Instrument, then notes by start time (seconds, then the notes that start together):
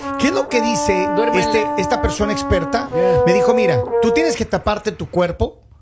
trombone
0.00 C#4
0.49 D4
2.18 C#4
2.89 B3
3.89 A#3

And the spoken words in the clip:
¿Qué es lo que dice este- esta persona experta? Me dijo, mira, tú tienes que taparte tu cuerpo